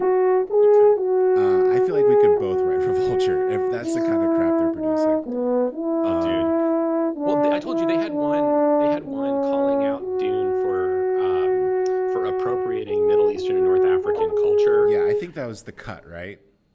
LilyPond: \new Staff \with { instrumentName = "horn" } { \time 4/4 \tempo 4 = 126 fis'4 gis'4 fis'2 | gis'4 fis'2. | e'2 dis'4 b4 | e'2. d'4 |
e'4 d'2 cis'4~ | cis'4 fis'2.~ | fis'2. gis'4 | fis'4. gis'16 a'16 gis'2 | }